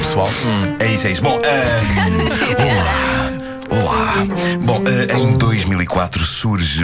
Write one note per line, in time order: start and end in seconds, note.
0.00 0.41 D#3
0.43 0.60 D#4
0.60 0.80 D4
0.80 1.21 C4
1.22 1.63 A#3
1.63 2.04 D#4
2.04 2.45 A3
2.46 2.86 B3
2.86 3.69 C4
3.69 3.89 B3
3.89 4.10 A3
4.11 4.31 G3
4.33 4.71 F3
4.71 5.13 G3
5.16 5.58 C3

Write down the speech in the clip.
pessoal. É isso, é isso. Bom, ahm, olá. Olá. Bom, ah, em 2004 surge